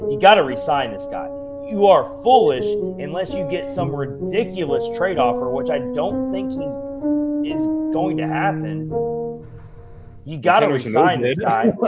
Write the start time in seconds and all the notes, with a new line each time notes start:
0.00 G#3
0.46 C#4
2.31 A3
2.58 G#3
2.79 F#3
3.29 C#4
3.77 C#3
4.20 F#3
4.68 A#3
5.15 B3
6.10 C4
6.56 C#4
7.01 D4
7.50 D#4
7.96 D#3
8.91 A#3